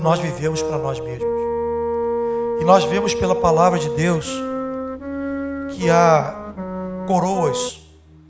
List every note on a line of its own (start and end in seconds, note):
0.00 0.38 F3
0.41 1.17 D#3
1.17 4.23 A#3
4.23 4.98 C4
4.98 5.75 C#4
5.80 6.14 A#3
6.14 6.52 G#3
6.56 7.31 F#3
7.31 7.69 B3